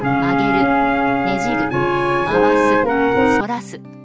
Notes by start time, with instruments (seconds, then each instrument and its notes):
0.00 tuba C#3, clarinet C#4, flute G#4, trumpet F5
0.58 tuba C#4
1.44 clarinet D#4
1.70 tuba C#3, clarinet F4, flute C#5, trumpet G#5
2.28 tuba G#3, clarinet D#4, flute C5
2.83 tuba A#3, clarinet C#4, flute A#4, trumpet F#5
3.15 tuba C4, clarinet D#4